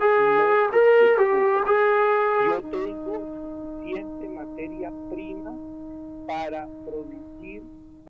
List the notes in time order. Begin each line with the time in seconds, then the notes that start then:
0.00 G#4
0.72 A#4
1.17 G4
1.65 G#4
2.56 D#4